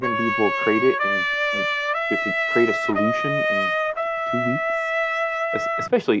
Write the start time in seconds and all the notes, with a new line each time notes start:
0.02 C#5
0.99 D5
1.94 E5
2.94 D#5
3.96 E5